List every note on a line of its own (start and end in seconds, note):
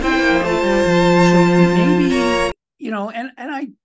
0.00 0.19 C4
0.00 0.44 E4
0.00 2.09 C5
0.00 0.44 G5
0.19 0.40 A#3
0.42 0.62 A3
0.42 2.52 F4
0.42 2.09 A5
0.62 0.83 G3
0.85 2.11 F3
2.09 2.52 A#3
2.09 2.51 C#5
2.09 2.51 A#5